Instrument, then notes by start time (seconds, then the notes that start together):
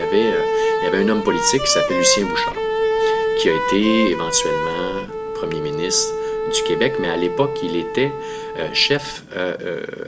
violin
0.00 A4
1.25 A#4
1.57 D5
1.88 C5
2.22 A#4
2.54 A4
3.47 B4
3.82 C5
4.11 B4
5.06 A4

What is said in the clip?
avait, il y avait un homme politique qui s'appelle Lucien Bouchard, qui a été éventuellement premier ministre du Québec, mais à l'époque, il était euh, chef euh, euh,